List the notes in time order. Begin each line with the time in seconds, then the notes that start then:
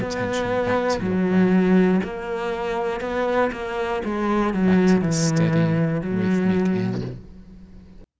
0.00 B3
1.00 F#3
2.04 A#3
3.00 B3
3.52 A#3
4.04 G#3
4.54 F#3
5.01 E3
6.01 F#3